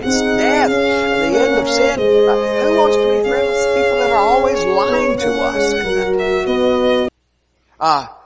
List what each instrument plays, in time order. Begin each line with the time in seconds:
0.00 tuba C4, horn D#4 G#4, violin F#5
0.65 horn C#4, tuba C#4, violin F5
1.31 tuba A#3, horn A#4, violin F#5
1.66 violin F5
1.94 tuba G#3, horn G#4 C5, violin D#5
3.23 tuba C#4, horn C#5, violin F5
4.54 violin C#5
4.88 tuba B3
5.17 tuba A#3, horn C#4, violin F#5
5.53 tuba G#3
5.83 tuba F#3, horn F#4 A#4
6.18 violin E5
6.45 tuba B3, horn B4, violin D#5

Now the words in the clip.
It's death. The end of sin, uh, who wants to be friends with people that are always lying to us? uh,